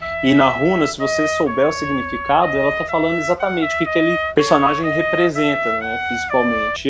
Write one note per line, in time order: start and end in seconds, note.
0.00 0.97 E5
0.98 1.46 D#5
1.46 2.41 C#5
2.41 2.88 D#5
2.88 3.36 E5
3.39 3.61 F#5
3.61 3.85 E5
3.85 4.34 D#5
4.37 4.82 C#5
4.82 5.31 D#5
5.34 5.81 E5
5.81 6.29 F#5
6.29 6.76 D5